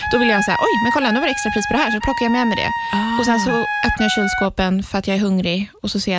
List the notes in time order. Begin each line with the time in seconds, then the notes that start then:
0.00 G#5
0.47 A#5
1.00 G#5
2.00 A#5
3.48 G#5
3.98 F#5